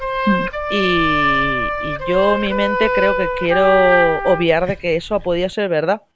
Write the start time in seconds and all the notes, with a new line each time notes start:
0.00 C5
0.52 D5
2.00 C5
2.49 B4
3.48 G4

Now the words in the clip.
Mm. Y, yo, mi mente, creo que quiero obviar de que eso podido ser verdad.